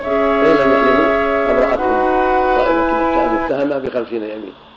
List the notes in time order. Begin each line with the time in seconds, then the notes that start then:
0.00 C#4 G#4 C#5 E5
1.76 D#4 F#4 B4 F#5
2.64 E4 G#5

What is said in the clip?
فإن لم يحلفوا أبرأتهم الطائفة المتهمة بخمسين يمين